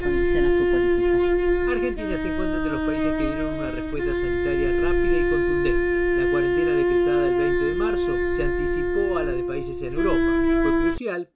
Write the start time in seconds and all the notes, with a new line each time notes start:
0.00 F4
1.95 D#4
3.98 F4
9.96 E4